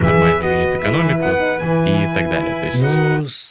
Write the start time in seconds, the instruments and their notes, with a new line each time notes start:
0.00 double bass E3, horn G#4, violin B4, trumpet E5
0.41 double bass B3, horn F#4, trumpet D#5
0.78 double bass G#3, horn E4, trumpet E5
1.00 double bass E3
1.21 double bass B3, trumpet F#5
1.37 horn D#4
1.58 double bass E3, horn E4, trumpet G#5
2.40 double bass E4
2.80 double bass D#4, horn F#4, trumpet F#5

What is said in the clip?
нормальную юнит-экономику и так далее. То есть... Ну,